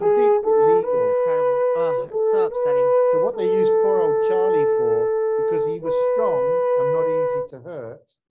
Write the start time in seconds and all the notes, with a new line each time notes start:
0.00 G#4
0.43 A4
0.83 B4
2.11 A4
2.51 B4
3.33 A4
5.81 B4